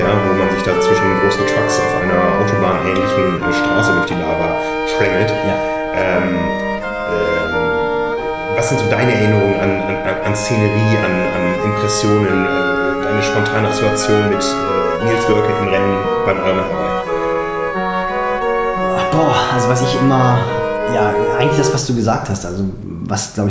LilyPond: <<
  \new Staff \with { instrumentName = "oboe" } { \time 4/4 \tempo 4 = 88 d''1 | dis''4 f''4 g''2~ | g''4 ais''4 f''2 | g''2. gis''4~ |
gis''4 dis''4 f''4 fis''4 | gis''8 fis''8 e''4 fis''8 e''8 dis''4 | e''8 dis''8 cis''2. | dis''4 cis''4 b'4 ais'4 | }
  \new Staff \with { instrumentName = "violin" } { \time 4/4 b'4 a'8 b'8 c''4 b'4 | c''4 ais'2.~ | ais'2 c''4 ais'4~ | ais'2. c''4~ |
c''2 cis''2 | dis''4 cis''2 b'4~ | b'2 ais'8 b'8 cis''4~ | cis''8 b'4 ais'4 gis'4 g'8 | }
  \new Staff \with { instrumentName = "trombone" } { \time 4/4 g'4 a'4 g'8 fis'8 g'4~ | g'4 f'4 dis'2~ | dis'2. d'4 | dis'1~ |
dis'4 gis'2.~ | gis'2 fis'2 | e'8 fis'8 gis'4 fis'2~ | fis'4.~ fis'16 e'16 dis'2 | }
  \new Staff \with { instrumentName = "bassoon" } { \time 4/4 g4 fis4 d4 g4 | c'4 d'4 dis'2~ | dis'4 g4 gis4 ais4 | dis2. gis4~ |
gis2 cis'2 | c'4 cis'8 b8 ais4 b8 ais8 | gis8 fis8 e4 fis8 gis8 ais8 fis8 | b4 fis4 gis4 dis4 | }
>>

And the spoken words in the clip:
ja, wo man sich da zwischen großen Trucks auf einer autobahnähnlichen äh, Straße durch die Lava schlängelt. Ja. Ähm, ähm, was sind so deine Erinnerungen an, an, an Szenerie, an, an Impressionen, äh, deine spontane Situation mit äh, Nils Görke im Rennen beim Ironman Hawaii? Boah, also was ich immer, ja, eigentlich das, was du gesagt hast, also was glaube